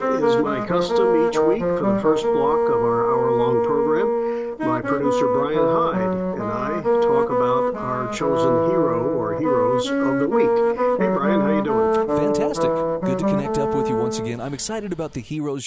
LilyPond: \new Staff \with { instrumentName = "bassoon" } { \time 4/4 \tempo 4 = 134 c'8 ais8 gis8 f8 ais4 dis8 f8 | g8 dis8 ais2.~ | ais2~ ais16 dis'8 cis'8 b8.~ | b16 e4 fis4 gis4 ais8.~ |
ais16 b4 gis4 e4.~ e16~ | e4 b4 cis'4 ais4 | b8 fis8 g4 a4 d4 | e4 fis8 g8 a2 | }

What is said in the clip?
is my custom each week for the first block of our hour long program, my producer Brian Hyde and I talk about our chosen hero or heroes of the week. Hey Brian, how you doing? Fantastic. Good to connect up with you once again. I'm excited about the heroes